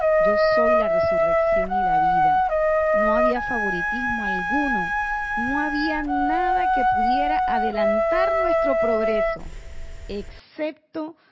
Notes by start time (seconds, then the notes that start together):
0.00 D#5
0.82 E5
1.68 F#5
2.49 D#5
3.34 G#5
6.06 F#5
7.72 E5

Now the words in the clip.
yo soy la resurrección y la vida. No había favoritismo alguno, no había nada que pudiera adelantar nuestro progreso, excepto